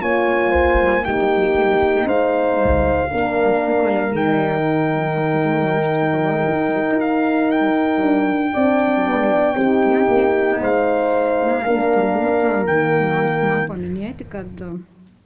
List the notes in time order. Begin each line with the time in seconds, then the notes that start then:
0.00 A#3 F4 C#5 G#5
0.51 C5
1.02 D#4 G4 G5
2.06 G#3 C5 F5
3.09 A#3 D4 A#4
4.11 D#3 D#4 G5
6.47 D#4
7.00 F5
7.50 G5
8.01 D4
8.53 C4 D4 D5
9.06 B3
9.55 C4 D#4 G4
10.08 A#3
10.60 G#3 C5 F5
11.64 A#3 D4 A#4
12.66 D#3 A#3 G5